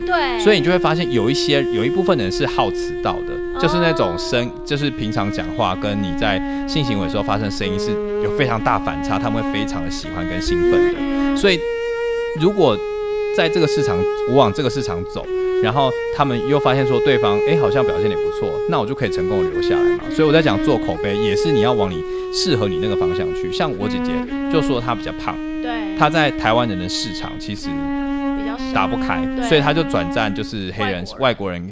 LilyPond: \new Staff \with { instrumentName = "viola" } { \time 4/4 \tempo 4 = 63 f'1~ | f'4 dis'4 cis'2 | gis4 cis'4. dis'8 f'8 cis'8 | ais'4 gis'2. |
fis'8 ais'8 gis'2. | fis'8 f'8 dis'4 gis'4 fis'4~ | fis'4 b8 cis'8 dis'2~ | dis'4 cis'4 c'4 cis'4 | }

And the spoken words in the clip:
对，所以你就会发现，有一些有一部分人是好迟到的，就是那种声，就是平常讲话跟你在性行为的时候发生声音是有非常大反差，他们会非常的喜欢跟兴奋的。嗯所以如果在这个市场，我往这个市场走，然后他们又发现说对方哎、诶好像表现得也不错，那我就可以成功的留下来嘛。所以我在讲做口碑，也是你要往你适合你那个方向去。像我姐姐就说她比较胖，对，她在台湾人的市场其实比较小打不开，所以她就转战就是黑人外国人。